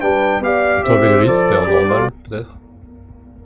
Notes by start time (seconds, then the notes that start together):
0.00 G3 D4 B4 G5
0.39 B3 G4 D5 F5
0.83 C4 C5 E5
1.26 F3 A4 D5
1.66 G3 G4 B4
1.88 F4 A4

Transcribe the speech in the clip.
Et toi, Véléris, t'es en normal, peut-être?